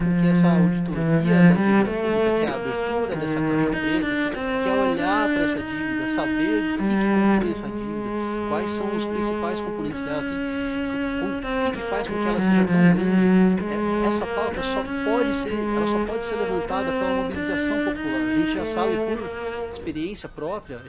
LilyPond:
\new Staff \with { instrumentName = "cello" } { \time 4/4 \tempo 4 = 97 f4. e8 f8 g8 a4 | ais4 dis4 dis'8 d'8 c'4 | d'4 dis'2 g4 | gis1 |
cis'2~ cis'8 c'8 ais8 gis8 | fis8 f8 fis4 gis4 ais8 c'8 | cis'4 gis4 ais4 c'4 | d'4 dis'4 a4 ais4 | }